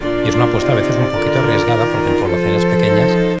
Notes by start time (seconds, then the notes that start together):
0.00 A#2 D4 F4 D5
0.56 C3 D#4
1.11 D3 F4 A#4
1.67 D#3
2.24 F3 A4 C5
2.84 D#4